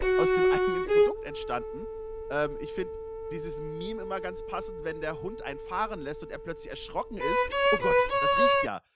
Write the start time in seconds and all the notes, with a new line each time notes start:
0.02 F#4
0.87 G#4
1.14 A4
7.19 B4
7.51 C#5
7.80 B4
8.09 C#5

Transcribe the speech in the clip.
aus dem eigenen Produkt entstanden. Ähm, ich finde dieses Meme immer ganz passend, wenn der Hund einen fahren lässt und er plötzlich erschrocken ist. Oh Gott, das riecht ja.